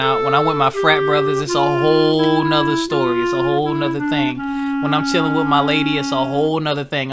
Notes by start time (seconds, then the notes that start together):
0.00 A4
0.73 G4
1.46 F4
2.15 E4
2.88 F4
3.62 E4
3.96 D4
4.35 C#4